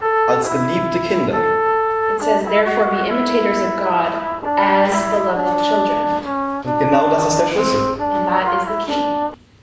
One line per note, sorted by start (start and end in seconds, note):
0.01 0.45 A4
0.45 1.32 E4
1.32 2.20 A4
2.20 2.43 D4
2.45 2.65 E4
2.65 3.09 F#4
3.09 4.42 E4
4.44 4.89 D4
4.92 5.35 E4
5.35 6.22 D4
6.22 6.65 C#4
6.65 7.54 D4
7.56 7.98 C4
7.98 8.42 D4
8.45 8.66 F4
8.66 8.87 E4
8.87 9.32 D4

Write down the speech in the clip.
als geliebte Kinder. It says, Therefore be imitators of God as beloved children. Und genau das ist der Schlüssel. And that is the key.